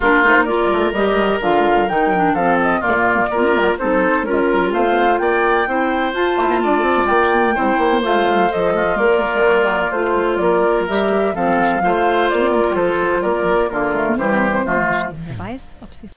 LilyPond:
<<
  \new Staff \with { instrumentName = "flute" } { \time 4/4 \tempo 4 = 127 ais'8 c''8 d''4 dis''4 f''4 | g''4 f''8 dis''8 d''2 | c''4 ais'4 f''4 g''4~ | g''4 a''2 g''4~ |
g''4 f''4 dis''4 d''4~ | d''4 c''4 d''4 e''4 | f''2 d''4 c''4 | d''4 ais'4 c''2 | }
  \new Staff \with { instrumentName = "oboe" } { \time 4/4 f'4 ais'2.~ | ais'4 a'4 f'4 ais'4 | a'4 ais'4 c''4 d''4 | c''2 d''2 |
c''2~ c''8 f'4.~ | f'2 ais'2 | a'4 c''4. ais'8 a'4 | ais'4 f'4 g'4 f'4 | }
  \new Staff \with { instrumentName = "clarinet" } { \time 4/4 d'8 dis'8 f'4 g'4 f'4 | dis'8 d'8 c'4 ais4 f'4 | dis'4 f'2. | e'4 f'2. |
e'4 f'4 a'4 ais'4~ | ais'4 f'2 g'4 | c'4 f'2.~ | f'4 ais8 a8 g4 a4 | }
  \new Staff \with { instrumentName = "bassoon" } { \time 4/4 ais4. a8 g4 d4 | dis4 f4 ais,4 ais4 | c'4 cis'4 a4 ais4 | c'4 f'8 e'8 d'8 c'8 ais4 |
c'8 ais8 a4 f4 ais4~ | ais4 a4 ais4 g4 | f4 a4 ais4 f4 | ais4 d4 e4 f4 | }
>>